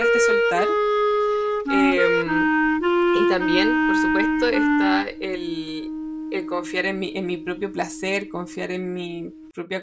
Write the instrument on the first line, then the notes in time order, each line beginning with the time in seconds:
clarinet
0.00 A#4
0.55 G#4
1.65 C#4
1.96 A#4
2.25 D#4
2.80 F4
3.37 D#4
4.50 D4
5.04 D#4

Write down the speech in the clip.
a este soltar. Em, y también, por supuesto, está el, confiar en mi, en mi propio placer, confiar en mi propia